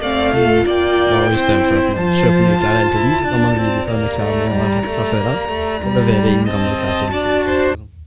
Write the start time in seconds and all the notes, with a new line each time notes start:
0.00 A3 C4 D5 F5
0.34 F4 A4
0.66 A#3 D5 G5
1.31 C4 E4 C5
1.95 F3 F4 A5
2.60 F4
2.93 E4
3.23 D4 D5
3.56 C4
3.87 A#3 G4 A#5
4.19 A3
4.50 G3
4.85 A3
5.17 A#3
5.48 A3
5.82 G3
6.45 C4 D#5 A5
7.09 D4 F#4 D5
7.46 C5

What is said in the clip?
Mm. Ja, og Istedenfor at man kjøper nye klær hele tiden, så kan man redesigne klær man har hatt fra før av, og levere inn gamle klær til Fretex. Sånn.